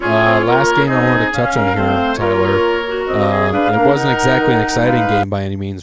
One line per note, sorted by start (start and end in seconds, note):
0.00 0.21 C#4
0.00 0.87 F4
0.00 0.45 G#4
0.00 0.85 C#5
0.24 0.46 C4
0.46 0.88 A#3
0.46 0.86 A#4
0.85 1.31 C4
0.85 1.30 D#4
0.85 1.52 G#4
0.85 1.29 D#5
1.31 1.74 C#4
1.31 1.75 C#4
1.31 2.15 F5
1.55 1.76 A#4
1.74 2.18 A3
1.74 2.17 C4
1.74 2.19 C5
2.15 3.06 A#3
2.15 2.82 F4
2.15 3.29 A#4
2.15 3.03 C#5
2.87 3.31 F#4
3.06 3.50 C4
3.06 3.50 D#5
3.30 3.52 G#4
3.30 3.74 G#4
3.50 3.72 D4
3.50 3.72 B4
3.50 3.93 F5
3.72 3.94 A#3
3.72 3.96 D4
3.72 4.81 A#4
3.93 4.38 D#4
3.93 5.23 D#4
3.93 4.81 F#5
4.38 4.81 D#3
4.81 5.23 G#3
4.81 5.23 B4
4.81 5.23 F5